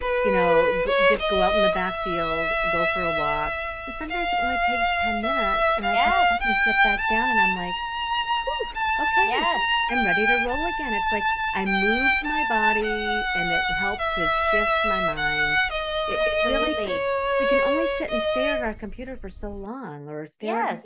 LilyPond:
\new Staff \with { instrumentName = "violin" } { \time 4/4 \tempo 4 = 103 b'4. cis''8 dis''4 e''4~ | e''2. f''4~ | f''4 e''4 f''4 g''4 | a''4 ais''2 a''4 |
ais''4 g''4 a''2 | g''4 a''4 fis''2 | e''2 fis''4 dis''4~ | dis''4 cis''2 dis''4 | }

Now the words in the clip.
You know, go, just go out in the backfield, go for a walk. And sometimes it only takes 10 minutes and I yes. can sit back down and I'm like, whew, okay. Yes. I'm ready to roll again. It's like I moved my body and it helped to shift my mind. It, it really, we can only sit and stare at our computer for so long or stare yes.